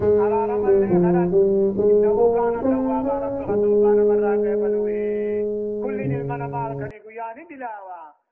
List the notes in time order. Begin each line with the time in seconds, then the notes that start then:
0.00 G#3
0.65 G3
0.89 F3
1.31 G3
1.77 G#3
2.16 A#3
2.62 C4
3.02 C#4
3.47 G#3
6.03 C#3